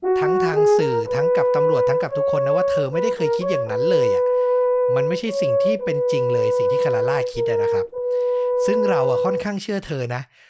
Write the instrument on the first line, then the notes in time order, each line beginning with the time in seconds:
horn
0.02 F#4
0.53 G#4
0.79 A#4
1.06 B4
2.08 C#5
2.91 B4
3.17 A#4
3.40 C#5
3.67 B4
5.26 C#5
5.79 B4
7.34 A#4
7.92 B4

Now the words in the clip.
ทั้งทางสื่อทั้งกับตำรวจทั้งกับทุกคนนะว่าเธอไม่ได้เคยคิดอย่างนั้นเลยอะ่ะมันไม่ใช่สิ่งที่เป็นจริงเลยสิ่งที่คาราล่าคิดอะนะครับซึ่งเราอะค่อนข้างเชื่อเธอนะ